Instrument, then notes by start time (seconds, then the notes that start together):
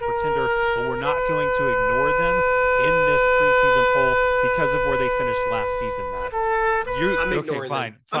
oboe
0.00 A#4
1.04 B4
6.32 A4
6.86 B4